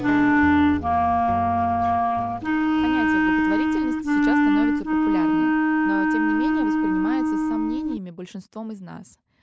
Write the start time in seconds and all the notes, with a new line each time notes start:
0.00 D4
0.80 A#3
2.41 D#4
4.03 D4
4.82 D#4